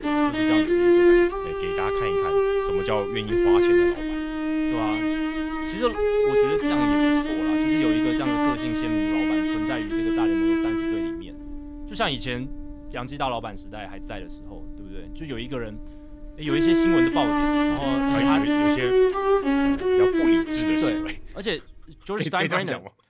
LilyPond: \new Staff \with { instrumentName = "viola" } { \time 4/4 \tempo 4 = 91 d'8 dis'8 f'4 g'2~ | g'4 f'4 dis'2~ | dis'4 gis'4 d'4 dis'4~ | dis'8 d'8 dis'2 e'4~ |
e'4 d'2.~ | d'1~ | d'4 e'4 d'4 cis'4 | d'8 fis'8 g'8 cis'8 fis'8 e'8 dis'4 | }